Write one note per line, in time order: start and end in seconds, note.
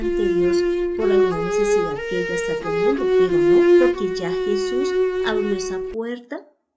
0.01 0.99 F4
0.99 1.31 F#4
1.31 1.96 G#4
1.96 2.62 A#4
2.63 2.96 G#4
2.97 3.29 F#4
3.29 3.94 F4
3.94 5.92 F#4